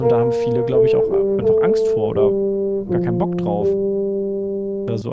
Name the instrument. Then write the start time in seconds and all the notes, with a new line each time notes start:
tuba
0.00 A#3
0.72 A3
1.09 G3
1.41 A3
2.15 G3
2.89 F3
3.58 G3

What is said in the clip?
und da haben viele, glaube ich, auch einfach Angst vor oder gar keinen Bock drauf, da so